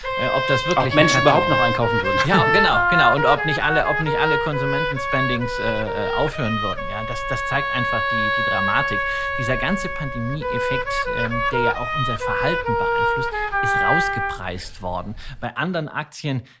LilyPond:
\new Staff \with { instrumentName = "oboe" } { \time 4/4 \tempo 4 = 133 c''2 cis''4 c''4 | ais'8 c''8 a'4 f'4 ais'8 gis'8 | fis'8 gis'8 ais'4 b'4 cis''4 | b'4 ais'4 dis''4 cis''4~ |
cis''1~ | cis''2. b'4 | cis''8 b'8 cis''8 ais'8 dis''4 b'4 | ais'4. gis'8 g'2 | }